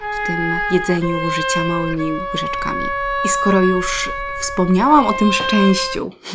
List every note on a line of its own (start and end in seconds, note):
0.00 1.00 G#4
1.00 1.97 C5
1.97 4.96 C#5
4.96 5.96 C5